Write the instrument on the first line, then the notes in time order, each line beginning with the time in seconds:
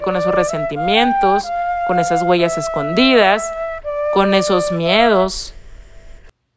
flute
0.00 D5
0.48 E5
0.75 F5
0.94 G5
1.43 F5
2.37 E5
3.83 D5
4.82 E5